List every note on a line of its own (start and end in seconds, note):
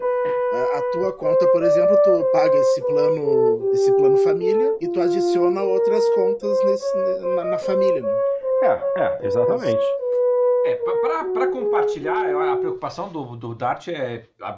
0.00 1.18 B4
1.22 1.61 C5
1.61 2.20 D5
2.20 2.80 C5
2.81 3.21 B4
3.22 3.59 A4
3.59 4.39 G4
4.39 4.79 A4
4.81 5.58 F4
5.58 6.38 A#4
6.41 6.79 C5
6.79 7.19 C#5
7.21 7.41 C5
7.42 7.62 D#5
7.62 8.00 C5
8.00 8.40 C#5
8.41 8.79 C5
8.79 9.19 C#5
9.21 9.60 B4
9.60 9.99 C#5
9.99 10.79 B4
10.79 11.19 A#4
11.21 11.57 F#4
11.57 11.97 G#4
12.01 12.81 F#4